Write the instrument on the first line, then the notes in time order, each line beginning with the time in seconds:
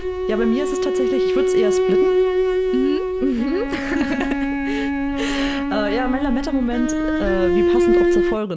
viola
0.00 F#4
3.37 C#4
6.72 D#4
7.25 F4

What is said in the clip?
ja, bei mir ist es tatsächlich, ich würde es eher splitten. Mhm. äh, ja, mein Lametta-Moment, äh, wie passend auch zur Folge,